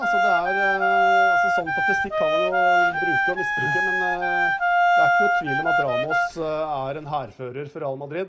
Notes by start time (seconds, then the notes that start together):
0.00 F5
0.43 G5
0.79 F5
1.65 G5
2.10 D#5
2.51 F5
2.92 G5
3.34 G#5
4.19 G5
4.59 F5
5.44 G5
5.64 F5
5.86 D#5
6.08 F5